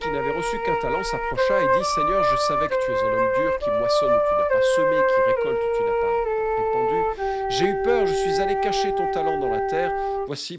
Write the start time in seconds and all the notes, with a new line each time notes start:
0.00 A#4
1.36 C5
1.79 D5
2.70 C5
3.60 D5
4.49 C5
5.36 A#4
6.25 A4
7.17 G4